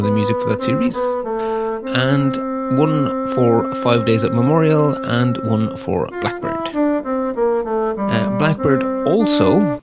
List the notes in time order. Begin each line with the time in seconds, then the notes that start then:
0.00 B3
0.58 C4
0.93 B3
1.23 A3
1.81 C4
6.10 F4
6.41 E4
6.72 D4
7.03 C4
7.35 A#3
7.64 A3
7.95 G3
8.57 C4
9.17 D4